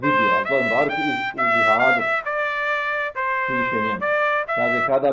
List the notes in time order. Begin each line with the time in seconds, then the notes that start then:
0.02 C5
0.45 E5
0.89 G5
1.37 E5
1.79 F5
2.00 E5
2.25 D5
3.15 C5
4.00 D5
4.47 E5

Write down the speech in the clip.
vidio. Abdullah Barik u džihadu piše njemu. Kaže, kada